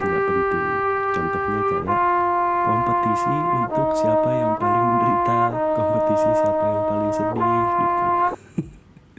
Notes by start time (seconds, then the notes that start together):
0.00 G4
1.87 F4
3.69 D#4
4.60 F4
5.51 D#4
7.39 F4